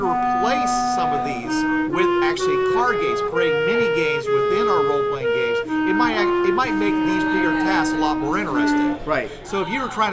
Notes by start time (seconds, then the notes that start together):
0.00 B3
1.44 D#4
1.89 F4
2.36 F#4
2.83 G#4
3.31 A#4
4.23 G#4
5.20 A#4
5.65 D#4
6.12 F4
6.64 D#4
8.49 D4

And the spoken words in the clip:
to replace some of these with actually card games, creating mini games within our role-playing games, it might it might make these bigger tasks a lot more interesting. Right. So if you were trying